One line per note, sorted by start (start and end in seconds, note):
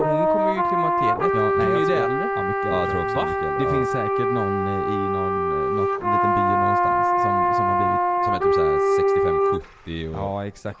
0.00 0.56 D#4
0.56 1.16 F4
1.19 5.99 G4
6.00 8.40 F4
8.40 9.60 G4